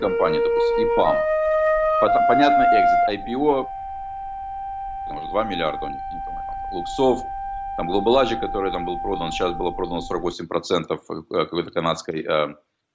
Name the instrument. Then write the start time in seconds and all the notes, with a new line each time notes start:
flute
0.00 A#4
1.03 D#5
2.06 F5
3.07 G5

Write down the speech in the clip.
компании, допустим, и ПАМ, понятно, экзит, IPO, потому что 2 миллиарда у них, не помню, там, Луксов, там Global который там был продан, сейчас было продано 48% э, какой-то канадской э,